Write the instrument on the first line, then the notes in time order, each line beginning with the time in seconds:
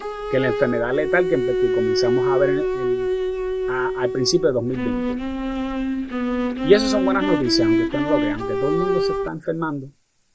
viola
0.00 G#4
0.90 F#4
4.75 B3
5.18 C4
6.10 B3
6.56 C4
7.20 D4
7.45 E4
7.91 D4
8.39 G4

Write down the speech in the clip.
que la enfermedad letal que, comenzamos a ver al principio de 2020. Y eso son buenas noticias, aunque usted no lo crea, aunque todo el mundo se está enfermando,